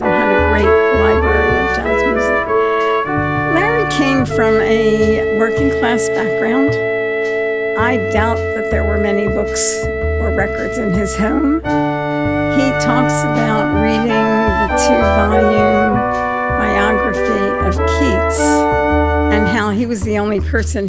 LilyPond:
<<
  \new Staff \with { instrumentName = "trumpet" } { \time 4/4 \tempo 4 = 98 b'4 cis''4 d''4 e''8 d''8 | cis''4 d''2 e''4~ | e''1~ | e''1~ |
e''2. fis''4~ | fis''2~ fis''8 g''8 a''4 | g''4 fis''4 d''2~ | d''4 e''4 fis''2 | }
  \new Staff \with { instrumentName = "horn" } { \time 4/4 fis'8 gis'8 a'2 b'4 | a'1~ | a'1~ | a'1~ |
a'1~ | a'1 | d''4 cis''4 b'2~ | b'4 a'2. | }
  \new Staff \with { instrumentName = "trombone" } { \time 4/4 d'4 e'4 fis'4 e'4~ | e'4 fis'2 cis'4~ | cis'1~ | cis'1~ |
cis'2. d'4~ | d'2. e'4 | d'8 e'8 fis'2. | g'4 e'4 d'2 | }
  \new Staff \with { instrumentName = "tuba" } { \time 4/4 b4 a4 gis8 fis8 gis4 | a4 d2 a4~ | a1~ | a1~ |
a2. d4~ | d2 d'4 cis'4 | b4 ais4 b2~ | b4 cis'4 d'2 | }
>>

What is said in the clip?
and had a great library of jazz music. Larry came from a working class background. I doubt that there were many books or records in his home. He talks about reading the two volume biography of Keats and how he was the only person